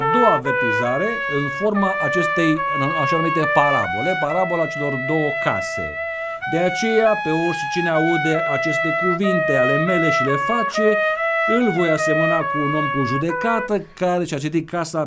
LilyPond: \new Staff \with { instrumentName = "trumpet" } { \time 4/4 \tempo 4 = 140 a'4 b'4 cis''2 | d''2 cis''2 | d''4 fis''4 e''2~ | e''2. fis''4~ |
fis''8 gis''2 fis''4 e''8~ | e''4. dis''4. e''4 | cis''4 dis''4 e''4 fis''8 e''8 | dis''4 cis''2 b'4 | }